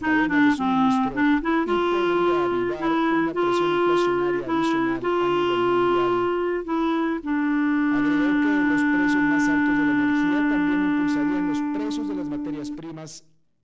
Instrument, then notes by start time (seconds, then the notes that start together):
clarinet
0.01 D#4
0.28 D4
0.57 C4
1.13 D4
1.41 E4
1.66 F4
2.78 E4
3.33 F4
4.44 E4
5.01 F4
6.64 E4
7.23 D4